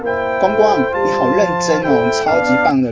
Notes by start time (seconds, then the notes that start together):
0.00 A#3 E4 C5 G5
0.48 A3
0.91 G3 F4 A5
1.37 F3
1.83 A3 E4 G5
2.25 B3 D4 D5 F5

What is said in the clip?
光光你好认真哦，你超级棒的。